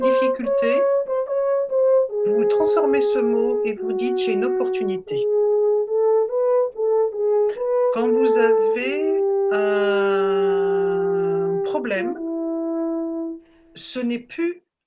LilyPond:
\new Staff \with { instrumentName = "horn" } { \time 4/4 \tempo 4 = 143 c''4 cis''4. c''8 cis''4 | c''4 gis'2.~ | gis'4 fis'2. | gis'2 a'4 b'4 |
a'4 gis'4 b'4 a'4~ | a'4 g'2.~ | g'1~ | g'8 f'8 e'2. | }